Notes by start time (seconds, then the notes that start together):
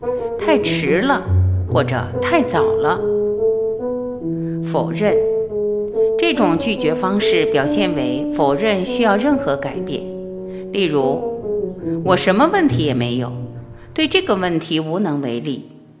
0.02 B3
0.19 A#3
0.40 G#3
0.62 E3
0.86 F#3
1.25 F#2
1.70 B2
2.13 B3
2.54 A3
2.96 G#3
3.37 A3
3.79 B3
4.20 E3
5.07 A3
5.48 G#3
5.93 A3
6.33 D4
6.56 C#4
6.76 B3
7.19 A3
7.62 D4
8.44 C#4
8.86 B3
9.30 C#4
9.73 F#3
10.99 B3
11.20 A#3
11.42 G#3
11.59 F#3
11.82 E3
12.05 C#3
12.25 F#3
12.69 B2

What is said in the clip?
太迟了或者太早了。否认这种拒绝方式表现为否认需要任何改变。例如，我什么问题也没有，对这个问题无能为力。